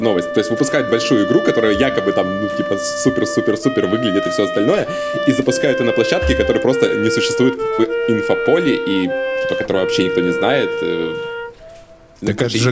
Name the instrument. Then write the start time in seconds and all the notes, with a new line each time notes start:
clarinet
0.00 D5
3.61 D#5
4.84 D5
5.45 C5
6.68 A#4
7.56 A4
7.87 A#4
9.05 C5
9.71 A#4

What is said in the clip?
новость. То есть выпускают большую игру, которая якобы там, ну, типа, супер-супер-супер выглядит и все остальное, и запускают ее на площадке, которая просто не существует в инфополе и, типа, которую вообще никто не знает, э, так это же